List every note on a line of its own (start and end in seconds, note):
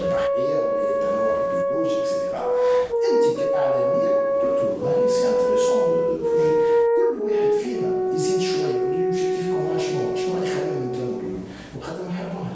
0.00 2.38 C#5
2.40 2.87 B4
2.90 3.35 A#4
3.35 4.78 C#5
4.78 6.21 B4
6.21 7.16 A#4
7.16 7.64 G#4
7.64 11.45 F#4